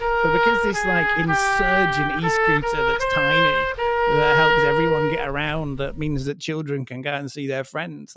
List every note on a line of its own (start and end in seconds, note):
0.00 0.73 A#4
0.73 1.27 G#4
1.27 2.21 G4
2.22 2.59 A4
2.62 2.99 A#4
2.99 3.74 C5
3.77 5.27 A#4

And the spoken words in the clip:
But because this like insurgent e-scooter that's tiny that helps everyone get around, that means that children can go and see their friends.